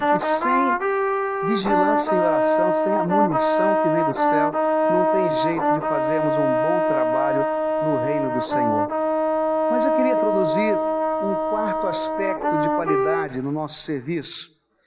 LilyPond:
\new Staff \with { instrumentName = "trombone" } { \time 4/4 \tempo 4 = 145 d'8 dis'8 f'4 g'2 | d'4 dis'2~ dis'8 d'8 | dis'2 d'4 dis'4~ | dis'4. d'8 dis'2~ |
dis'1~ | dis'8 d'4 dis'2~ dis'8~ | dis'1~ | dis'2 d'4 g'4 | }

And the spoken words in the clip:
E sem vigilância em oração, sem a munição que vem do céu, não tem jeito de fazermos um bom trabalho no reino do Senhor. Mas eu queria introduzir um quarto aspecto de qualidade no nosso serviço,